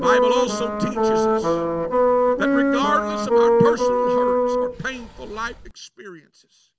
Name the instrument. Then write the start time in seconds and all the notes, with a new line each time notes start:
bassoon
0.00 B3
0.46 G#3
0.94 A3
1.41 E3
1.89 B3
2.37 C#4
2.81 G#3
3.28 A#3
3.76 B3